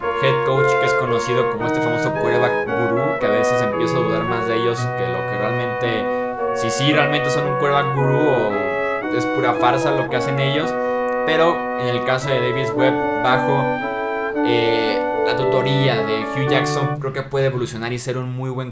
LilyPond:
<<
  \new Staff \with { instrumentName = "trumpet" } { \time 4/4 \tempo 4 = 113 cis''4 f''4 cis''4 fis''4 | gis''4 fis''8 e''8 dis''4 cis''4~ | cis''4 dis''2. | cis''4 dis''4 cis''4 b'4 |
e''4 fis''4 gis''4 fis''8 e''8 | dis''2. e''4 | fis''4 g''2 fis''4~ | fis''4 e''4. d''4. | }
  \new Staff \with { instrumentName = "horn" } { \time 4/4 ais'4 c''4 ais'2 | b'4 cis''4 b'2 | ais'4 b'2. | cis''4. b'4 ais'8 fis'4 |
cis''4 b'2 cis''4 | b'2. a'4~ | a'4 b'4 a'2 | b'2 a'2 | }
  \new Staff \with { instrumentName = "trombone" } { \time 4/4 f'2. dis'4~ | dis'4 cis'4 fis'4 gis'4 | fis'1~ | fis'2. dis'4 |
gis'4 fis'4 e'8 dis'8 cis'4 | fis'2. e'4 | d'2 e'4 d'4~ | d'2 cis'4 fis'4 | }
  \new Staff \with { instrumentName = "tuba" } { \time 4/4 ais4 a4 ais4 dis4 | gis4 ais4 b4 e4 | fis4 b,2 b4 | ais4 b4 fis4 b4 |
cis'4 dis'4 e'4 ais4 | b2. cis'4 | d'8 cis'8 b4 cis'4 d'8 cis'8 | b8 a8 g4 a4 d4 | }
>>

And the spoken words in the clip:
head coach que es conocido como este famoso quarterback gurú, que a veces empiezo a dudar más de ellos que lo que realmente, si sí realmente son un quarterback gurú o es pura farsa lo que hacen ellos. Pero en el caso de Davis Webb, bajo eh, la tutoría de Hugh Jackson, creo que puede evolucionar y ser un muy buen